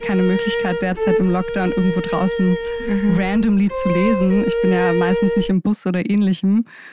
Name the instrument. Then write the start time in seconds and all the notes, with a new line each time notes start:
viola
0.00 A#4
0.96 A4
1.23 A#4
3.69 C5
4.29 A#4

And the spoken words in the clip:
keine Möglichkeit derzeit im Lockdown irgendwo draußen Mhm. randomly zu lesen. Ich bin ja meistens nicht im Bus oder ähnlichem.